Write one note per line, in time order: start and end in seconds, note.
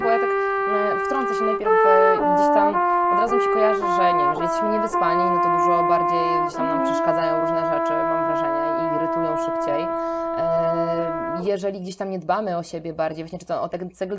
0.00 1.61 G4
1.64 2.19 A4
2.19 2.72 D4
2.72 3.27 F4
3.29 3.81 G4
3.81 4.35 F4
4.38 4.92 E4
4.92 6.53 F4
6.53 11.44 E4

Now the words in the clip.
Bo ja tak e, wtrącę się najpierw e, gdzieś tam, od razu mi się kojarzy, że nie wiem, że jesteśmy niewyspani, no to dużo bardziej gdzieś tam nam Mhm. przeszkadzają różne rzeczy, mam wrażenie, i irytują szybciej. E, jeżeli gdzieś tam nie dbamy o siebie bardziej, właśnie czy to o ten cykl